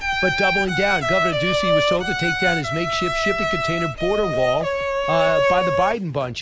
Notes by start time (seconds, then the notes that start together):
0.00 G5
0.68 F#5
1.01 E5
1.32 D5
2.00 F#5
2.63 E5
3.97 D#5
4.62 C#5